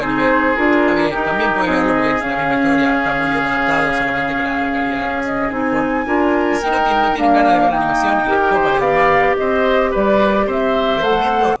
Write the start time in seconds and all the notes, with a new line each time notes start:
0.00 C4 D#4 G#4 C5
0.55 D4 F4 A#4
1.10 D#4 G4
1.65 C4 G#4 D#5
2.20 C#4 F5
3.34 C#3
4.97 C#4
5.24 D#5
5.50 C4 D#4 G#5
6.05 D4 F4 A#4
6.62 D#4 G5
7.16 A#3 D4 F5
7.70 D#4 G5
8.26 G4 A#4
8.53 C5
8.79 B3 D5 F5
9.37 C4 C5 D#5
9.90 G3 B4 D5
10.46 C4 C5 E5
11.00 A3 A4 F#5